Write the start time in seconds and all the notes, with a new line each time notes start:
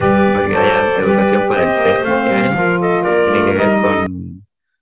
0.00 G3 G4 B4 D5
0.49 F#3 A4 C5
1.01 G3 G4 B4
1.50 C4 C5 D#5
1.75 A#3
2.01 A3 C4 F5
2.27 G3
2.54 F3 F4 A#4
2.80 A4 D#5
3.02 A#3 A#4 D5
3.31 A3
3.55 G3 D#4 D#5
3.81 A4